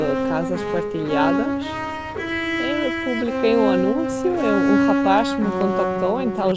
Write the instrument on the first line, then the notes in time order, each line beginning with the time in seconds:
double bass
0.00 C4
0.54 G#3
1.07 C#4
1.61 D#4
2.18 E4
3.25 C4
4.35 C#4
5.41 F#3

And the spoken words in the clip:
casas partilhadas eu publiquei um anúncio, um rapaz me contactou, então